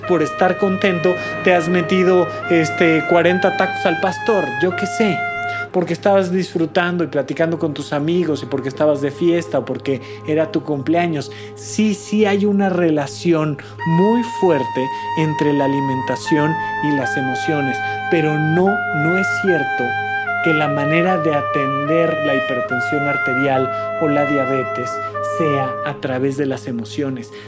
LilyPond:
\new Staff \with { instrumentName = "trumpet" } { \time 4/4 \tempo 4 = 74 dis''2. f''4 | g''4 gis''8. f''4~ f''16 g''4~ | g''1~ | g''1~ |
g''4 ais''2. | a''4 g''2 f''4 | g''4 f''8 dis''8 d''4 dis''4 | f''4 e''2 d''4 | }